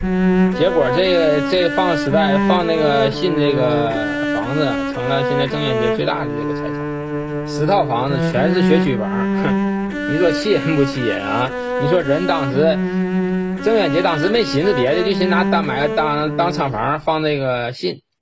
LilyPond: \new Staff \with { instrumentName = "cello" } { \time 4/4 \tempo 4 = 115 fis4 b4 cis'4 d'4 | g4 a4 d4. d'8~ | d'8 cis'4 b4 a4 d8~ | d2.~ d8 e8 |
fis4 g2 d'4 | cis'4 d'8 cis'8 b4 cis'4 | fis2 cis'4 d'8 cis'8 | b8 a8 g4 a4 d4 | }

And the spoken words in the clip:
结果这个这放时代放那个信这个房子成了现在郑渊洁最大的这个财产。十套房子全是学区房，你说气人不气人啊？你说人当时郑渊洁当时没寻思别的，就寻拿当买当当厂房放这个信。